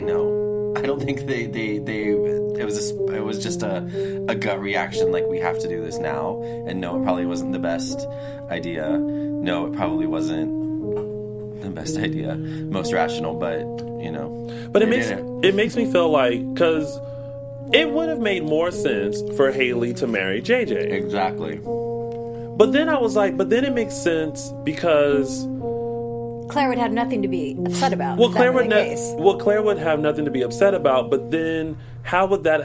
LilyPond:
\new Staff \with { instrumentName = "tuba" } { \time 4/4 \tempo 4 = 61 gis4 cis4 gis4 g8 f8 | g4 a4 ais4 c'4 | cis'4 d'4 dis'4 gis4 | dis4 ais2 b4 |
c'4 cis'4 ais4 gis4 | fis4 gis4 ais4 c'4 | cis'4. c'8 ais4 c'4 | f4 ais2. | }